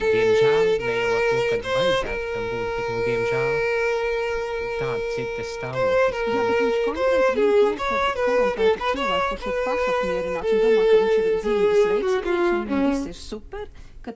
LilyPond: \new Staff \with { instrumentName = "violin" } { \time 4/4 \tempo 4 = 147 a'2 ais'2 | c''4 ais'2.~ | ais'1~ | ais'2 c''4 ais'4~ |
ais'4 c''4 gis'4 cis''4 | b'4 a'8 b'8 cis''4 b'4~ | b'4. a'2~ a'8 | gis'4. fis'8 f'4 cis'4 | }